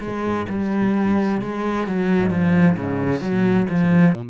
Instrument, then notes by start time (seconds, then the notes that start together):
cello
0.00 G#3
0.49 G3
1.41 G#3
1.87 F#3
2.30 F3
2.76 C#3
3.20 F#3
3.69 F3